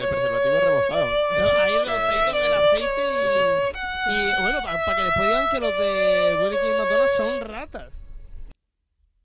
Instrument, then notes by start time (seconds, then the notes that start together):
violin
0.00 C#5
0.92 D5
1.87 E5
2.32 D5
2.79 C#5
3.74 F#5
4.67 E5
5.60 D5
6.52 C#5